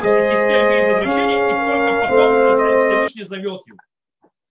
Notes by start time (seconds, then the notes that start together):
0.00 G#3 G#4 C5 D#5
1.04 C#4 G#4 F5
1.58 A#4
2.06 A3 C4 C5
2.58 D#5